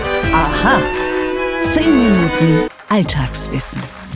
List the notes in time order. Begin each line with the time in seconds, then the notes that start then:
0.00 B3 G4 D5 G5
0.24 C#4 E4 E5
0.45 D4 F#4 D5 A5
0.66 C5
0.92 D#4 B4
1.34 E4 G#5
1.60 E4
1.78 A3 F#5
1.84 C#5
2.03 D#4
2.15 C#4
2.25 B3 D#4 B4
2.46 A4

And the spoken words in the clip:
Aha. Zehn Minuten Alltagswissen.